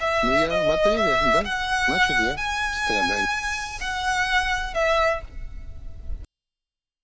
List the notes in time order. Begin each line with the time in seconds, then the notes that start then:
0.00 E5
0.50 D#5
0.96 E5
1.45 F#5
2.36 G#5
3.80 F#5
4.74 E5